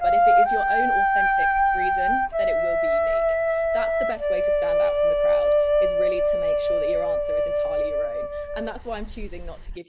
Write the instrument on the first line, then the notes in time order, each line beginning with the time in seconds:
flute
0.00 F5
0.45 G5
2.31 E5
4.14 D5